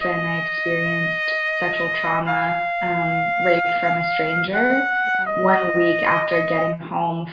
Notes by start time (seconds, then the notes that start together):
0.00 D#5
2.26 F5
4.51 F#5
5.25 D#5